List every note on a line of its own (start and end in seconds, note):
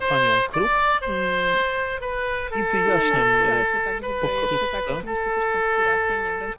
0.00 0.49 C5
0.52 1.01 D5
1.01 2.00 C5
2.00 2.50 B4
2.50 4.02 A4
4.02 5.02 B4
5.06 6.56 A4